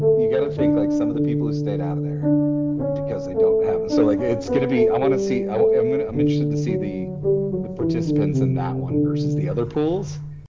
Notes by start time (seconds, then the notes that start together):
0.00 A3
0.57 D4
1.11 D3
2.22 D4
2.79 C#4
3.34 A3
3.89 D4
4.17 C#4
4.48 B3
4.74 A3
5.01 G3
5.55 A3
6.14 D3
6.66 F#3
7.23 G3
7.51 F#3
7.80 E3
8.05 D3
8.32 C3
8.90 D3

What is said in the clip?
you got to think like some of the people who stayed out of there because they don't have so like it's gonna be. I want to see. I, am gonna. I'm interested to see the the participants in that one versus the other pools,